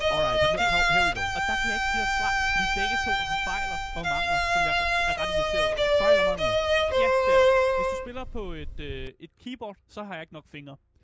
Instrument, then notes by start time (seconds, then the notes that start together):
violin
0.00 D#5
0.57 F5
1.15 G5
4.03 F5
5.17 D#5
5.77 D5
6.37 D#5
6.91 C5